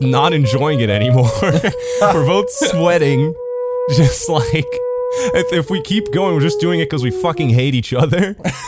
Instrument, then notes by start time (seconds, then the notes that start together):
horn
0.00 A#4
0.42 C5
0.64 C#5
0.85 D#5
1.22 C#5
1.70 B4
2.53 C#5
2.92 A#4
3.34 B4
4.20 A#4
4.59 B4
5.65 A4
5.87 G#4
6.94 F#4
7.33 F4